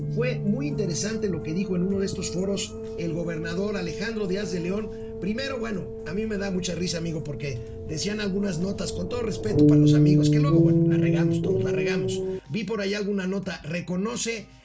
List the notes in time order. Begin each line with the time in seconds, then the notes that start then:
0.00 A3
9.54 D3
10.48 E3
11.45 F#3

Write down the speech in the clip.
Fue muy interesante lo que dijo en uno de estos foros el gobernador Alejandro Díaz de León. Primero, bueno, a mí me da mucha risa, amigo, porque decían algunas notas, con todo respeto para los amigos, que luego, bueno, la regamos todos, la regamos. Vi por ahí alguna nota, reconoce